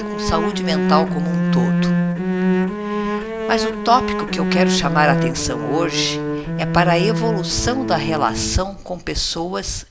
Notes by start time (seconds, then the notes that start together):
0.00 G#3
0.52 F#3
1.08 F3
2.17 F#3
2.68 G#3
3.21 A3
3.73 G#3
4.30 F#3
4.80 E3
5.36 D3
6.45 E3
7.50 A2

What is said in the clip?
com saúde mental como um todo. Mas o tópico que eu quero chamar a atenção hoje é para a evolução da relação com pessoas